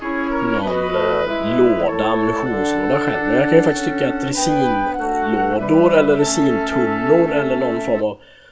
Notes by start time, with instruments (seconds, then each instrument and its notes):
0.00 bassoon C#4, clarinet E4, oboe G#4, flute C#5
0.30 oboe A#4
0.61 bassoon B3, clarinet F#4, oboe B4, flute D#5
0.92 bassoon A3
1.24 bassoon G#3, clarinet E4, flute E5
1.87 bassoon A3, oboe A4, flute C#5
2.45 bassoon D3, clarinet D4, flute F#5
3.11 bassoon D4
3.72 bassoon C#4
4.33 bassoon B3, oboe B4, flute G5
4.92 bassoon A3, oboe F#4, flute F#5
5.55 bassoon G3, oboe B4, flute E5
6.18 bassoon A3, clarinet C#4, oboe A4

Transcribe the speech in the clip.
någon eh, låda, ammunitionslåda själv. Men jag kan ju faktiskt tycka att resinlådor eller resintunnor eller någon form av